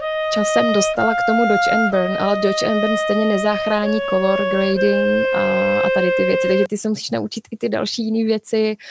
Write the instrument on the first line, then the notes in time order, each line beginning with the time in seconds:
clarinet
0.00 D#5
0.96 F5
1.91 D#5
3.82 C#5
4.75 C5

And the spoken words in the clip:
časem dostala k tomu Dodge and Burn, ale Dodge and Burn stejně nezachrání color grading a, a tady ty věci, takže ty se musíš naučit i ty další jiné věci